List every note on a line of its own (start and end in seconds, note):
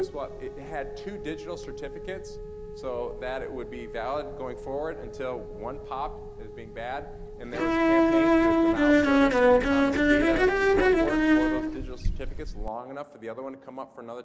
0.00 7.57 G#4
7.59 8.75 E4
8.76 9.04 D4
9.04 9.32 C#4
9.32 9.61 B3
9.64 9.93 C#4
9.96 10.20 D4
10.20 10.35 E4
10.37 10.48 F#4
10.48 10.77 G4
10.80 10.93 F#4
10.93 11.07 E4
11.08 11.67 D#4